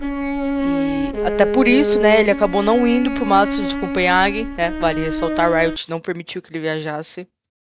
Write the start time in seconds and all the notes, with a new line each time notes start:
0.00 C#4
1.14 G#3
2.29 C#4
4.60 D#4